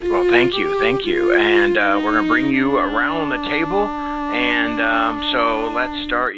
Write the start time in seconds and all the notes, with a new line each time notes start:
0.01 F4
0.52 G4
1.04 F4
1.79 D#4
2.53 D4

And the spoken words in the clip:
Well, thank you, thank you, and uh, we're gonna bring you around the table. And um, so let's start